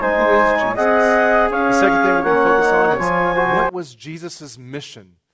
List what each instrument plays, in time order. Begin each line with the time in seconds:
0.00 bassoon G#3, trombone D#4, flute C5, clarinet G#5
0.58 flute C#5
0.75 bassoon C4, trombone G#4, flute D#5, clarinet F#5
1.50 bassoon C#4, flute C#5, clarinet F5
2.22 bassoon A#3, trombone C#4, clarinet F#5
2.60 trombone D#4
2.98 bassoon F3, trombone F4, clarinet G#5
3.35 trombone F#4, flute C5